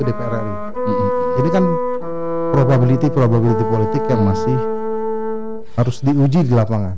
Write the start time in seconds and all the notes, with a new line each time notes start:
0.00 G#3
0.73 B3
2.00 E3
3.44 A3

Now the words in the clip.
DPR RI? mm, mm, mm. Ini kan probability probability politik yang Hmm. masih harus diuji di lapangan.